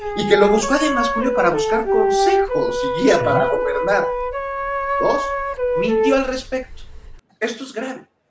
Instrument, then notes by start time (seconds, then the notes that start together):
flute
0.00 G#4
0.61 C#5
1.21 B4
1.53 A4
1.84 G4
2.48 B4
4.32 C#5
5.57 B4
5.88 A4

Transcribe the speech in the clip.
Y que lo buscó además, Julio, para buscar consejos y guía para gobernar. Dos, mintió al respecto. Esto es grave.